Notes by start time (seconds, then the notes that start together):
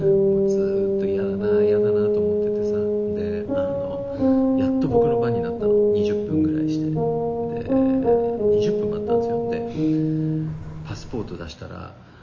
0.00 G3
1.38 G#3
3.48 C#4
4.18 C4
4.90 A#3
5.58 G#3
6.28 D#3
6.95 A#3
7.68 C4
8.03 A#3
8.38 G#3
9.07 A#3
9.74 D#3